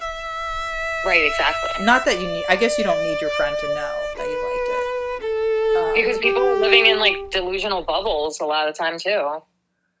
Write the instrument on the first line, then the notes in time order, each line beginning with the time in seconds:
violin
0.00 E5
2.08 D5
4.16 B4
5.21 A4
6.22 G4